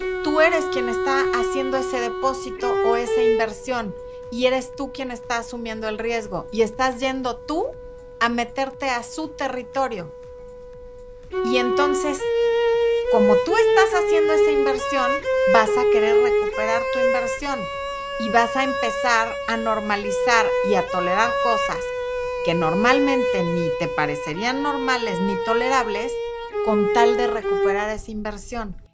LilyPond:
\new Staff \with { instrumentName = "violin" } { \time 4/4 \tempo 4 = 69 fis'2. g'8 a'8 | b'1~ | b'1~ | b'4 fis'4 ais'4 b'8 a'8 |
gis'4 cis''8 c''8 gis'4 c''4 | cis''2. b'4 | cis''4 b'2. | ais'2~ ais'8 gis'4 g'8 | }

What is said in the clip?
tú eres quien está haciendo ese depósito o esa inversión y eres tú quien está asumiendo el riesgo y estás yendo tú a meterte a su territorio. Y entonces, como tú estás haciendo esa inversión, vas a querer recuperar tu inversión y vas a empezar a normalizar y a tolerar cosas que normalmente ni te parecerían normales ni tolerables con tal de recuperar esa inversión.